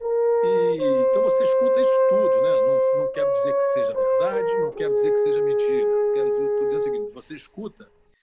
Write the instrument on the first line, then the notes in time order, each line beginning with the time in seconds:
horn
0.00 A#4
0.78 C5
3.14 C#5
3.94 C5
4.31 A#4
4.75 G#4